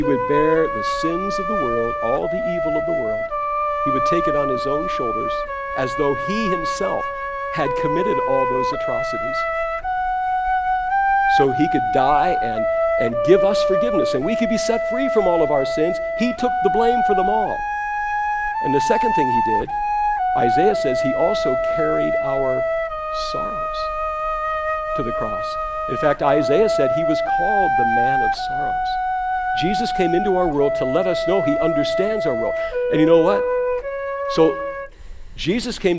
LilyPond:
\new Staff \with { instrumentName = "flute" } { \time 4/4 \tempo 4 = 55 b'8 cis''8 d''4 e''4 d''4~ | d''4 cis''2 b'4 | e''4 fis''4 g''8 fis''4 e''8 | d''4 e''2 fis''4 |
gis''4 a''4 gis''8 fis''8 e''4~ | e''4 dis''2. | e''4 g''4 fis''2 | e''2 b'4 cis''4 | }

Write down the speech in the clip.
would bear the sins of the world, all the evil of the world. He would take it on his own shoulders as though he himself had committed all those atrocities. So he could die and, and give us forgiveness, and we could be set free from all of our sins. He took the blame for them all. And the second thing he did, Isaiah says he also carried our sorrows to the cross. In fact, Isaiah said he was called the man of sorrows. Jesus came into our world to let us know he understands our world. And you know what? So Jesus came